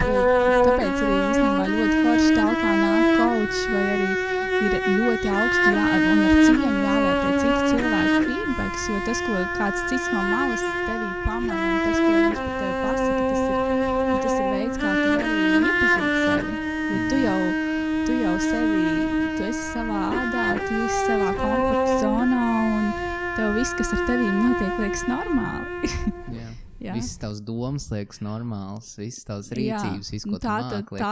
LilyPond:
\new Staff \with { instrumentName = "cello" } { \time 4/4 \tempo 4 = 73 b4 cis'4 dis'4 e'4 | fis'2~ fis'8 f'8 dis'4 | cis'4. dis'8 f'2~ | f'2 e'4 c'4~ |
c'2 d'8 dis'8 f'8 d'8 | dis'1~ | dis'8 f'8 g'4 c'4 f'4~ | f'1 | }